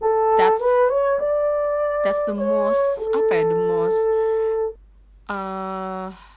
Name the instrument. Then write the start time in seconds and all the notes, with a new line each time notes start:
horn
0.01 A4
0.60 B4
0.89 C#5
1.19 D5
2.37 C#5
2.97 A4